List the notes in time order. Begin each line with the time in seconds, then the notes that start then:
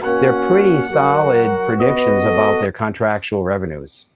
0.00 A#3 C#4 F#4 F#5
0.89 F#3 F#4 A#4
1.78 B3 B4 D#5
2.22 A4